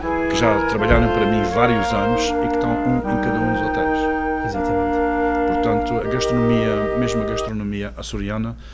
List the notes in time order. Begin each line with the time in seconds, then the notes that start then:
0.00 E3 E4 G#4 G#5
0.41 A#4
0.76 A3 F4 C5 F5
1.50 A#3 A#4 C#5
1.88 C5
2.10 D#4
2.25 D4 A#4
2.65 G#3
3.01 G3 D#4 G5
3.38 F3
3.74 D#3
4.50 A#3 D4 F5
6.01 D#3 G4 D#5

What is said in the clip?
que já trabalharam para mim vários anos e que estão um em cada um dos hotéis. Exatamente. Portanto, a gastronomia, mesmo a gastronomia açoriana,